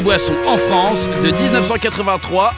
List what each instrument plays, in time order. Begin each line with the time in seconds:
0.00 cello A#3, viola F4, violin C#5
0.06 violin A#4
0.86 cello F#3, viola F#4, violin D#5
1.30 violin C5